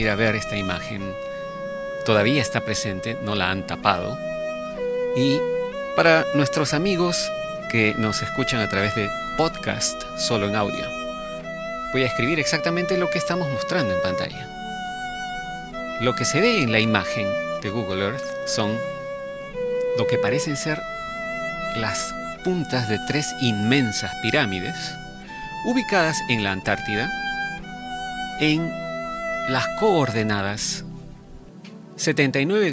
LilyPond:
\new Staff \with { instrumentName = "violin" } { \time 4/4 \tempo 4 = 63 dis''4 cis''2. | dis''4 b'4 cis''4 dis''4 | e''2 dis''2 | e''4 d''4 cis''4 fis''4~ |
fis''8 e''4 d''4 cis''4.~ | cis''8 b'4 e''2 fis''8~ | fis''2~ fis''8 a''4. | g''4 fis''4 e''2 | }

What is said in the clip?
ir a ver esta imagen. Todavía está presente, no la han tapado. Y para nuestros amigos que nos escuchan a través de podcast solo en audio, voy a escribir exactamente lo que estamos mostrando en pantalla. Lo que se ve en la imagen de Google Earth son lo que parecen ser las puntas de tres inmensas pirámides ubicadas en la Antártida en las coordenadas 79